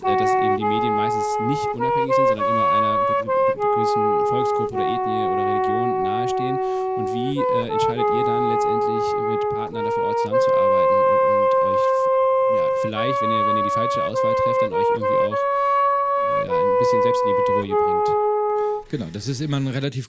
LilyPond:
\new Staff \with { instrumentName = "saxophone" } { \time 4/4 \tempo 4 = 102 fis'4 gis'2 ais'8 c''8 | cis''4. c''8 gis'2 | fis'1~ | fis'8 b'8 a'8 gis'2~ gis'8~ |
gis'8 ais'4 c''2~ c''8~ | c''2 cis''2 | c''4 ais'8 c''8 cis''2 | b'2 gis'2 | }